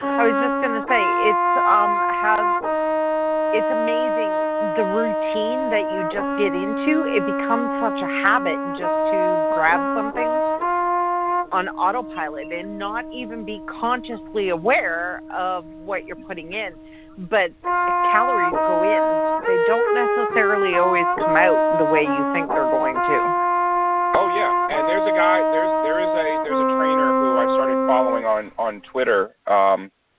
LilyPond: \new Staff \with { instrumentName = "trombone" } { \time 4/4 \tempo 4 = 68 cis'4 f'2 dis'4~ | dis'2. cis'4~ | cis'2 dis'4 cis'8 dis'8 | f'4 dis'2.~ |
dis'1 | f'4 dis'4 ais'8 gis'8 g'8 f'8 | dis'4 cis'8 dis'8 f'2 | dis'2 c'2 | }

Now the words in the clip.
I was just going to say it's um have it's amazing the routine that you just get into. It becomes such a habit just to grab something on autopilot and not even be consciously aware of what you're putting in. But calories go in. They don't necessarily always come out the way you think they're going to. Oh yeah, and there's a guy. There's there is a there's a trainer who I started following on on Twitter, um,